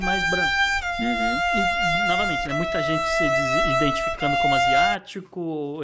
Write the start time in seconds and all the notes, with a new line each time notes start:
0.00 G5
0.81 F5
2.50 E5
4.19 F5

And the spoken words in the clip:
mais brancos. E, novamente, né, muita gente se identificando como asiático